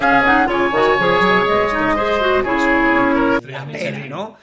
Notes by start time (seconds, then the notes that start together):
0.00 C#4 G#4 F5
0.24 D#4 F#5
0.46 C#3 F4 C#5 G#5
0.71 D#3 F#4
0.99 F3 G#4
1.20 F#3
1.45 G#3 D#5
1.71 D#4
1.95 G#4 C5
2.21 F#4
2.43 C#3 E4 G#4 C#5
2.92 C#4
3.15 A#4